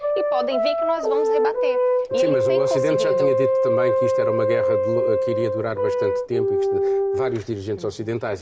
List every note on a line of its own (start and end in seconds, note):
0.00 0.51 D5
0.51 1.03 E5
1.03 1.54 A4
1.54 2.07 B4
2.10 5.74 C5
5.74 6.27 B4
6.31 7.36 G4